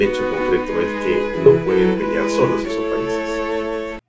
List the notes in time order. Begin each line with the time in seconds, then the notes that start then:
0.01 B3 D#4 F#4 B4
0.66 G#3 G#4
1.33 E3 E4
1.67 F#3 A4
1.97 G#3 B4
2.64 A3 A4 C#5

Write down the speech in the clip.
hecho concreto es que no pueden pelear solos esos países.